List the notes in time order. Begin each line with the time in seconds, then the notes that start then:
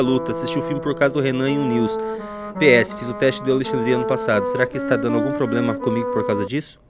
0.01 E3
1.45 A3
2.17 G#3
2.53 F#3
2.87 G#3
3.63 A3
4.30 B3
4.72 C#4
5.05 D4
5.42 C#4
5.78 B3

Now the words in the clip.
luta. Assisti o filme por causa do Renan e o News. PS, fiz o teste do Alexandria ano passado. Será que está dando algum problema comigo por causa disso?